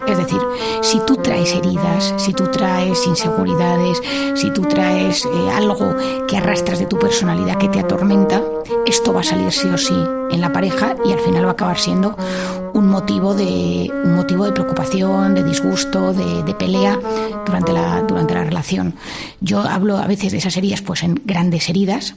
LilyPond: \new Staff \with { instrumentName = "bassoon" } { \time 4/4 \tempo 4 = 104 c'8 b8 a4 f4 g4 | c'4 b8 a8 b4 cis'4 | d'4 b4 c'4 f4 | ais8 gis8 g8 f8 dis4 ais4 |
dis'8 cis'8 c'4 cis'8 c'8 ais4 | gis4 fis4 gis4 cis4 | cis'4 c'4 cis'2 | gis4 b8 a8 gis8 e8 a4 | }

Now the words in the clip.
Es decir, si tú traes heridas, si tú traes inseguridades, si tú traes eh, algo que arrastras de tu personalidad que te atormenta, esto va a salir sí o sí en la pareja y al final va a acabar siendo un motivo de, un motivo de preocupación, de disgusto, de, pelea durante la, durante la relación. Yo hablo a veces de esas heridas pues en grandes heridas.